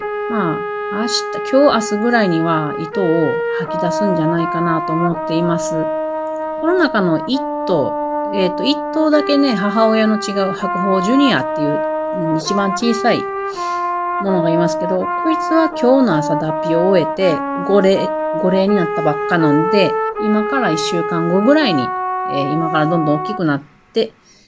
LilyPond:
\new Staff \with { instrumentName = "trombone" } { \time 4/4 \tempo 4 = 82 gis'1 | ais'4 dis'4 f'4 dis'4~ | dis'2 d'2~ | d'8 g'2 f'4 dis'8~ |
dis'4 f'8 g'4 f'4 dis'8~ | dis'8 f'4 dis'8 d'8 dis'4 cis'8~ | cis'8 dis'4 gis'4 a'4 gis'8~ | gis'4. fis'2~ fis'8 | }